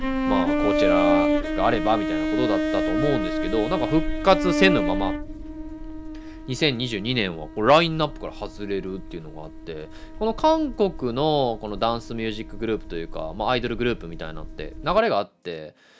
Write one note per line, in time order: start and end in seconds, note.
0.00 0.46 C4
0.46 1.41 D4
1.43 4.29 D#4
4.30 5.23 D4
5.23 14.99 D#4